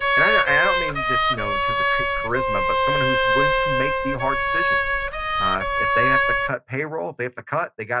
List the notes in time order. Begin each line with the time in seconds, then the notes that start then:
0.00 C#5
0.45 C5
0.95 D#5
1.36 C#5
2.33 C5
4.18 C#5
5.11 D#5
5.59 C#5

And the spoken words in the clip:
And I, and I don't mean just, you know, in terms of charisma, but someone who's willing to make the hard decisions. Uh, if, if they have to cut payroll, if they have to cut, they got